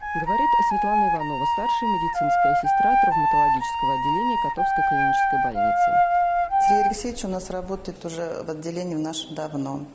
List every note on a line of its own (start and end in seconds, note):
0.00 0.24 G#5
0.26 0.70 A#5
0.70 1.18 G#5
1.18 2.14 A#5
2.14 2.62 F5
2.63 3.10 G5
3.10 3.58 A5
3.59 4.55 A#5
4.56 5.52 G5
5.53 6.48 F5
6.48 6.96 G5